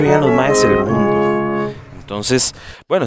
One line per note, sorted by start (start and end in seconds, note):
0.00 0.42 F#3
0.00 0.25 D#4
0.00 0.44 A4
0.00 0.21 F#5
0.25 0.46 C#4
0.25 0.43 E5
0.42 0.85 G#3
0.42 0.88 C4
0.42 0.66 D#4
0.42 0.85 D#5
0.66 0.86 F#4
0.86 1.73 C#3
0.86 1.73 G#3
0.86 1.71 F4
0.86 1.72 C#5